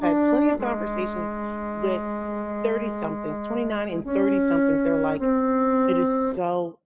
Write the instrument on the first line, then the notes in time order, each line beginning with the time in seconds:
bassoon
0.00 D4
0.59 G#3
4.03 C#4
5.18 C4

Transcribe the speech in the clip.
had plenty of conversations with 30 somethings, 29 and 30 somethings. They're like, it is so